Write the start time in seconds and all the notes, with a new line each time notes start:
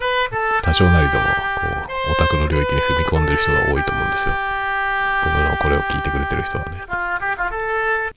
0.00 B4
0.31 A4
0.62 G4
1.88 C5
2.51 B4
3.14 A4
3.74 G4
6.88 F4
7.20 G4
7.37 F4
7.50 A4